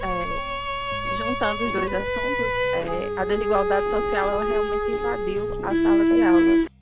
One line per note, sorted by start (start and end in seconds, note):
0.00 1.87 C#5
1.87 2.82 B4
2.87 5.70 G#4
5.70 6.65 E4